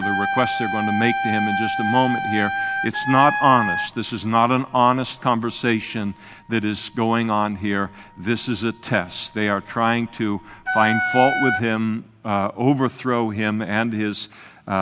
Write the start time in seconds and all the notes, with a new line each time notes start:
0.00 G5
2.92 G#5
3.89 A#5
10.65 F#5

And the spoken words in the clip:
the request they're going to make to him in just a moment here, it's not honest. This is not an honest conversation that is going on here. This is a test. They are trying to find fault with him, uh, overthrow him and his,